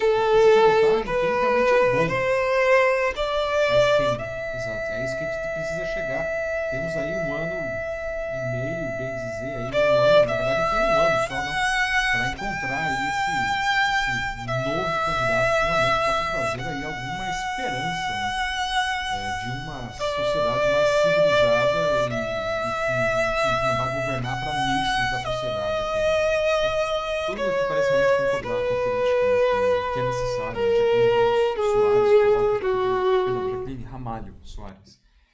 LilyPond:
\new Staff \with { instrumentName = "violin" } { \time 4/4 \tempo 4 = 57 a'4 b'4 c''4 d''4 | e''1~ | e''4~ e''16 d''8 e''4 fis''4 g''16~ | g''4.~ g''16 e''2 fis''16~ |
fis''2. d''4~ | d''4 e''2 fis''4 | dis''2 cis''4 b'4~ | b'4 ais'4 gis'4 fis'4 | }